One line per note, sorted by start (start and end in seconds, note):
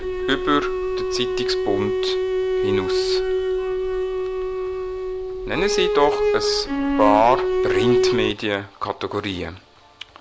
0.00 5.53 F#4
5.53 6.64 G#4
6.67 7.22 C#4
7.23 8.31 F#4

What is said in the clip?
über den Zeitungsbund hinaus. Nennen Sie doch ein paar Printmedienkategorien.